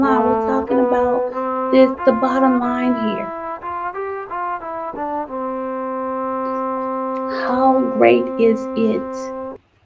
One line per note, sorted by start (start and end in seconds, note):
0.01 0.67 A3
0.67 1.32 B3
1.32 1.97 C4
1.97 2.62 F4
2.62 3.61 E4
3.61 3.94 F4
3.94 4.27 G4
4.29 4.61 F4
4.61 4.94 E4
4.95 5.27 D4
5.27 9.56 C4